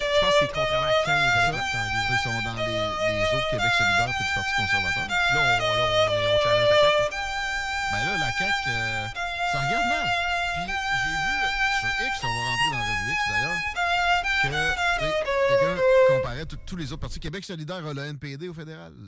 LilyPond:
\new Staff \with { instrumentName = "violin" } { \time 4/4 \tempo 4 = 118 d''4 dis''4 f''4 g''4~ | g''4 dis''2 f''4 | g''2 f''4 dis''4 | d''2 g''2~ |
g''2 f''2~ | f''4 g''2. | ais''4 gis''2 f''4 | g''8 fis''8 f''8 dis''8 cis''4 c''4 | }